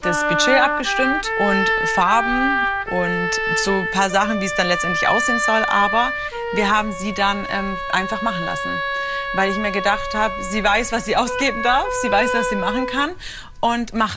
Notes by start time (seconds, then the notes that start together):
0.02 D4
0.83 G4
1.23 A4
2.04 G4
2.85 A4
4.08 D5
6.31 A#4
6.73 C#5
11.25 B4
11.44 C#5
11.83 B4